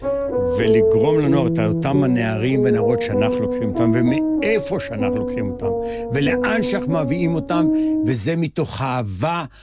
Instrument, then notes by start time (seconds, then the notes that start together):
tuba
0.02 C#4
0.31 B3
0.62 A3
1.23 E3
1.91 F#3
2.51 G#3
2.78 A#3
3.11 B3
3.74 E4
4.06 D#4
4.37 C#4
4.98 B3
5.61 A#3
6.25 B3
6.88 C#4
7.50 D#4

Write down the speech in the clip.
ולגרום לנוער את אותם הנערים והנערות שאנחנו לוקחים אותם, ומאיפה שאנחנו לוקחים אותם, ולאן שאנחנו מביאים אותם, וזה מתוך אהבה